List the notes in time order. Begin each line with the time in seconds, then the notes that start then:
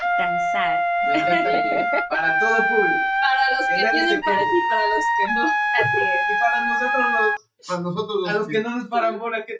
0.00 F5
2.12 G5
4.22 A#5
5.27 G#5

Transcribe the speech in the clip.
danzar. Me encanta. Para todo público. Para los Que que tienen pareja y para los que no. Así es. Y para nosotros los, Para nosotros los, a los que no nos paran bola, ¿qué